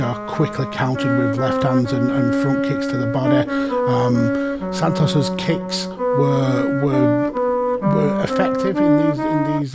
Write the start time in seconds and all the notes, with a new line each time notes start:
0.00 G#3
0.93 C#4
1.36 C4
1.83 C#4
3.22 D4
3.45 C#4
3.68 B3
4.12 C#4
4.60 F#3
5.96 B3
6.41 C#4
6.90 D4
7.32 B3
7.80 G3
8.26 C4
8.73 D4
9.16 D#4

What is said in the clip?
are quickly countered with left hands and, and front kicks to the body. Um, Santos's kicks were were were effective in these in these